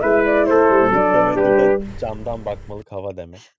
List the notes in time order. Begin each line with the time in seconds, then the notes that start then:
0.00 G#3 E4 B4 E5
0.24 D5
0.46 A3 A4 C5
0.70 G3
0.90 F#3 D4 D5
1.36 G3 G4 B4